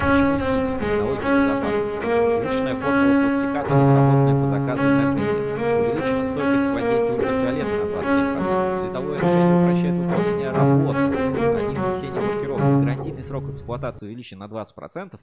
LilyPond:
\new Staff \with { instrumentName = "double bass" } { \time 4/4 \tempo 4 = 148 cis'4 c'4 gis4 cis'4 | gis4 ais4 c'4 cis'4~ | cis'4 cis2~ cis8. cis'16~ | cis'8. gis4 ais4 c'4 cis'16~ |
cis'8. ais4 c'4 gis4 cis'16~ | cis'8. fis2 f4~ f16~ | f4 gis4 cis4 cis'8 c'8 | ais8 gis8 fis4 gis4 cis4 | }